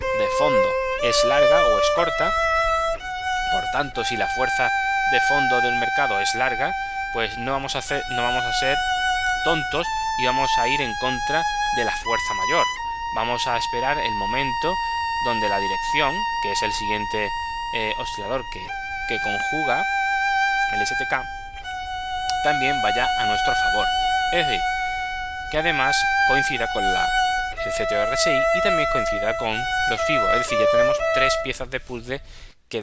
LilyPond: \new Staff \with { instrumentName = "violin" } { \time 4/4 \tempo 4 = 61 c''4 d''4 e''4 fis''4 | g''1 | fis''2 a''4 gis''4~ | gis''16 b''8. ais''2.~ |
ais''2. g''4~ | g''2 fis''2~ | fis''2 g''4 fis''4 | e''2 fis''8 e''8 d''8 e''8 | }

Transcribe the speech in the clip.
de fondo es larga o es corta. Por tanto, si la fuerza de fondo del mercado es larga, pues no vamos a, hacer, no vamos a ser tontos y vamos a ir en contra de la fuerza mayor. Vamos a esperar el momento donde la dirección, que es el siguiente eh, oscilador que, que conjuga el STK, también vaya a nuestro favor. Es decir, que además coincida con la, el CTO-RSI y también coincida con los FIBO. Es decir, ya tenemos tres piezas de puzzle que